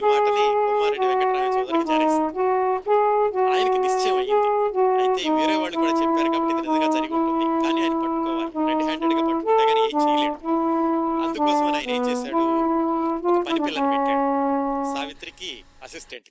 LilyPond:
\new Staff \with { instrumentName = "saxophone" } { \time 4/4 \tempo 4 = 127 gis'2 fis'4. e'8 | dis'4 fis'4 gis'4 fis'4~ | fis'4 gis'4 fis'4 dis'4 | e'2 dis'4 e'4~ |
e'2 dis'4 e'4 | a'4 d'4 e'2 | d'4 b4 e'2 | f'8 e'16 d'16 cis'2. | }